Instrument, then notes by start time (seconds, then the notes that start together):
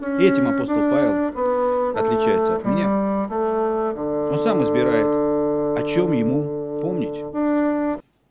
bassoon
0.00 C#4
0.66 D4
1.35 B3
1.93 A3
2.63 G3
3.28 A3
3.94 D3
7.32 D4